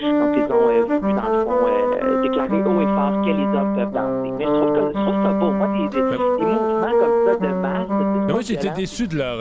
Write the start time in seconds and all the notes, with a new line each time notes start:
0.00 D4
0.50 A#3
0.87 D4
1.01 G3
1.20 A3
1.47 B3
1.99 C4
2.48 G3
3.91 C3
4.41 D3
4.93 G3
5.92 C4
6.15 B3
6.38 A3
6.89 A#3
7.39 F#3
7.87 G3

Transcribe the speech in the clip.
donc, ils ont euh, voulu, dans le fond, euh, déclarer haut et fort que les hommes peuvent danser. Mais je trouve que je trouve ça beau. Moi, des, des, Mais- des mouvements comme ça de masse. moi, pas j'ai été violent, déçu de leur.